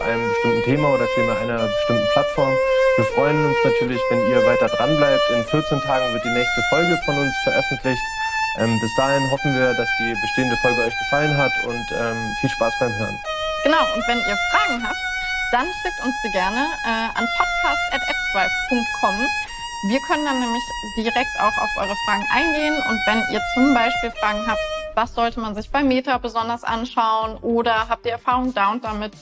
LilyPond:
\new Staff \with { instrumentName = "violin" } { \time 4/4 \tempo 4 = 77 ais'4 c''4 d''4 c''4 | ais'4 c''4 d''4 dis''4 | f''4 g''4 a''4 ais''4 | g''4 gis''4 g''4 gis''4~ |
gis''4 dis''4 f''4 fis''4 | gis''2 f''4 fis''4 | gis''4 ais''2 gis''4 | ais''8 gis''8 fis''4 f''4 dis''4 | }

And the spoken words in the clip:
einem bestimmten Thema oder vielmehr einer bestimmten Plattform. Wir freuen uns natürlich, wenn ihr weiter dran bleibt. In 14 Tagen wird die nächste Folge von uns veröffentlicht. Ähm, bis dahin hoffen wir, dass die bestehende Folge euch gefallen hat und ähm, viel Spaß beim Hören. Genau, und wenn ihr Fragen habt, dann schickt uns die gerne äh, an podcast.adsdrive.com. Wir können dann nämlich direkt auch auf eure Fragen eingehen und wenn ihr zum Beispiel Fragen habt, was sollte man sich bei Meta besonders anschauen oder habt ihr Erfahrung da und damit,